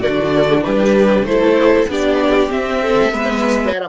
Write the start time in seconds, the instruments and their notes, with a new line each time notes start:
0.00 cello D3, viola D4, violin F#4 D5
0.64 cello G3, violin G4 B4
1.23 cello A3, viola E4, violin A4 C5
1.88 cello B3, viola D4, violin G4 D5
2.49 viola C4, cello C4, violin E5
2.82 violin A4
3.11 cello G#3, viola B3, violin B4